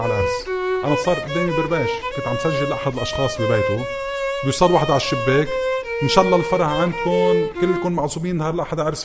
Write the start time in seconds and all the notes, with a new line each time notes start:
0.00 B4
0.46 F#4
0.86 B4
1.04 D#5
1.27 C#5
1.48 B4
1.68 A#4
2.01 B4
2.10 C#5
2.96 D#5
3.37 C5
3.77 C#5
4.61 D#5
5.02 C#5
5.45 C5
5.83 A#4
6.68 C5
6.91 A#4
7.10 A4
7.54 F4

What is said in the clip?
على العرس. أنا صار قدامي برباش كنت عم سجل لأحد الأشخاص ببيته. بيوصل واحد على الشباك. إن شاء الله الفرح عندكم كلكم معصومين نهار الأحد عرس